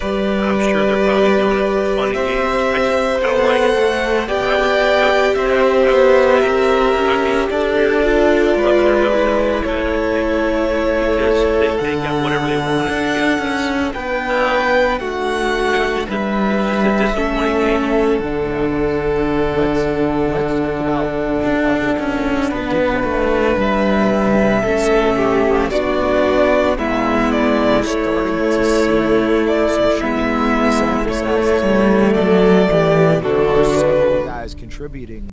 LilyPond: <<
  \new Staff \with { instrumentName = "violin" } { \time 4/4 \tempo 4 = 56 d''2 e''4 fis''4 | g''4 e''2 d''4~ | d''4 cis''2 fis''4~ | fis''4 g''4 fis''4 e''4~ |
e''4 fis''2.~ | fis''2 e''2 | d''4 e''8 d''8 cis''4. d''8 | e''4 cis''4 d''4 a'8 b'8 | }
  \new Staff \with { instrumentName = "violin" } { \time 4/4 b'2 c''2 | d''4 c''4 ais'4 a'4 | b'4 a'2.~ | a'4 b'4 fis'4 b'4 |
a'1~ | a'4 b'2 a'8 g'8 | fis'4 e'2.~ | e'2 a'8 g'8 fis'4 | }
  \new Staff \with { instrumentName = "viola" } { \time 4/4 g'2. a'4 | g'2.~ g'8 f'8~ | f'8 e'2~ e'8 d'4~ | d'1 |
cis'4 d'2.~ | d'2. cis'4 | d'4 b4 a2 | b4 a2 d'4 | }
  \new Staff \with { instrumentName = "cello" } { \time 4/4 g2 c'4 b8 a8 | b4 c'8 b8 c'8 cis'8 d'4 | gis4 a2 d4 | d'8 cis'8 b4 a4 g4 |
a4 d2. | d'8 cis'8 b8 a8 g4 a4 | b4 gis4 a2 | gis4 a8 g8 fis8 e8 d4 | }
>>